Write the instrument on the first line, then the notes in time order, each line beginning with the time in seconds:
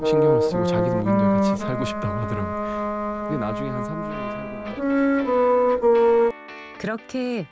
bassoon
0.00 D#3
0.50 F3
1.04 G3
1.58 G#3
4.76 C#4
5.24 B3
5.80 A#3